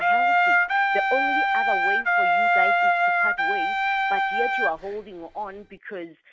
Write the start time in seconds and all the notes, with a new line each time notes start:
0.00 F5
0.68 G5
2.05 F5
3.37 G5